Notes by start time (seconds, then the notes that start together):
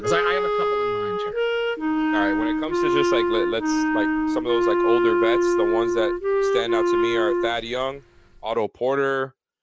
0.00 G#4
1.33 A#4
1.77 D#4
2.67 F4
3.56 D#4
4.44 F4
6.20 G4
6.65 F4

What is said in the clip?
because I, I have a couple in mind here. All right, when it comes to just like let, let's like some of those like older vets, the ones that stand out to me are Thad Young. Otto Porter.